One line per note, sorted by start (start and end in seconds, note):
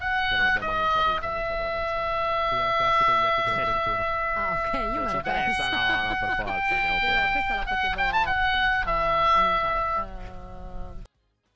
0.00 0.60 F#5
0.61 1.21 D#5
1.21 5.24 E5
5.24 6.44 F#5
6.47 7.66 G5
7.66 7.96 F#5
7.97 8.12 G5
8.12 8.26 A5
8.26 8.86 F#5
8.86 10.06 E5